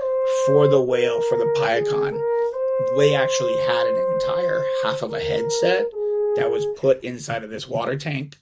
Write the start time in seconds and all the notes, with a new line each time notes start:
0.00 C5
0.88 A#4
1.72 G#4
2.11 A#4
2.52 C5
5.08 A#4
5.92 G#4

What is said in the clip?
for the whale for the Payakan they actually had an entire half of a headset that was put inside of this water tank.